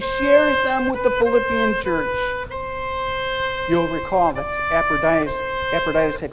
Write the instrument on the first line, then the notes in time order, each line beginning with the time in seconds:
oboe
0.00 C5
0.93 B4
1.24 C5
1.84 B4
2.49 C5
4.34 D5
5.25 C5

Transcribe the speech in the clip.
shares them with the Philippian church. You'll recall that Epaphroditus had